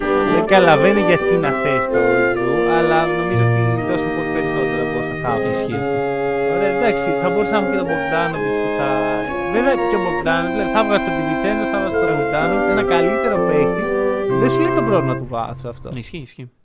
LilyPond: <<
  \new Staff \with { instrumentName = "trumpet" } { \time 4/4 \tempo 4 = 126 g'4 d''2 e''4 | f''4 d''2. | dis''1 | f''1~ |
f''8 g''4 gis''2~ gis''8~ | gis''8 ais''4 g''2~ g''8~ | g''4 f''2 e''4 | d''2 c''2 | }
  \new Staff \with { instrumentName = "viola" } { \time 4/4 d'4 g'2. | f'1 | g'2. gis'4~ | gis'1~ |
gis'8 ais'4 c''2 cis''8~ | cis''4. c''2~ c''8~ | c''2 g'2 | a'4 g'2. | }
  \new Staff \with { instrumentName = "horn" } { \time 4/4 b8 a8 b8 c'8 d'8 b8 c'4~ | c'4 ais2.~ | ais2. c'4 | cis'1~ |
cis'4. dis'2 f'8~ | f'4. e'2~ e'8~ | e'2 d'4 c'4~ | c'4 b4 e'2 | }
  \new Staff \with { instrumentName = "tuba" } { \time 4/4 g8 fis8 g8 a8 b8 g8 c'4 | a4 ais2 ais,4 | dis2. gis4 | cis2.~ cis8 cis'8 |
c'8 ais4 gis2 cis'8 | c'8 ais4 c'2~ c'8~ | c'4 a4 b4 c'4 | f4 g4 c2 | }
>>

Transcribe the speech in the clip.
Δηλαδή, καταλαβαίνω γιατί να θες το Drew, αλλά νομίζω ότι δώσαν πολύ περισσότερα από όσα θα έπρεπε. Ισχύει αυτό. Ωραία, εντάξει, θα μπορούσαμε να έχουμε και τον Μπογκδάνοβιτ που θα. ε, Βέβαια και ο Μπογκδάνοβιτ, θα βγάζει τον Τιβιτσέντζο, θα βγάζει τον Θα- Μπογκδάνοβιτ. Ένα Ναι. καλύτερο παίχτη. Δεν σου λέει το πρόβλημα του βάθου αυτό. Ισχύει, ισχύει.